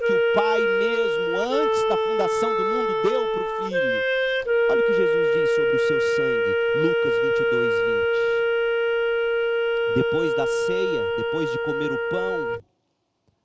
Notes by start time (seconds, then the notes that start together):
0.00 A#4
1.49 A4
3.71 C5
4.45 A#4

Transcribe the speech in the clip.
que o Pai mesmo, antes da fundação do mundo, deu para o Filho. Olha o que Jesus diz sobre o seu sangue, Lucas 22, 20. Depois da ceia, depois de comer o pão,